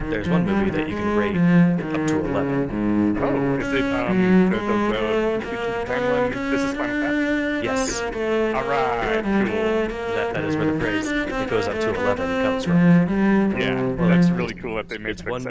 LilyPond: \new Staff \with { instrumentName = "cello" } { \time 4/4 \tempo 4 = 133 dis8 f8 g8 dis8 gis4 f4 | dis4 cis4 gis,4 cis4 | cis'4 fis4 gis4 a4 | ais4 b4 cis'4 d'4~ |
d'4 c'8 ais8 a4 ais4 | a8 g8 a4 ais4 dis4 | dis'8 d'8 c'8 ais8 a8 b8 c'4 | f4 g4 c4 f4 | }